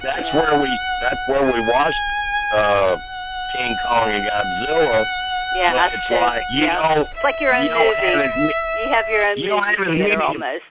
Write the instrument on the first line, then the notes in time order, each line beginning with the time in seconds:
violin
0.00 F#5
1.43 G#5
2.85 F#5
7.16 E5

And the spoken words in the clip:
that's yeah. where we that's where we watched uh King Kong and Godzilla. Yeah, but us it's too. like you yeah. don't It's like your own you movie. have as you have your own you don't movie have as many- almost.